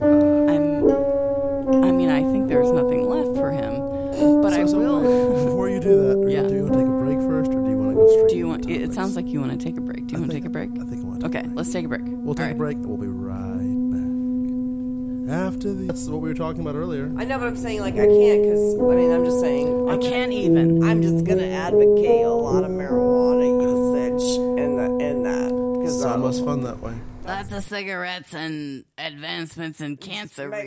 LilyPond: \new Staff \with { instrumentName = "tuba" } { \time 4/4 \tempo 4 = 72 d'4 cis'4 c'4 b4 | cis'4 d'4 b4 g4 | c'4. a8 b2~ | b1~ |
b1~ | b4. gis4 b4.~ | b8 e4 fis8 gis8 ais8 fis8 b8~ | b1 | }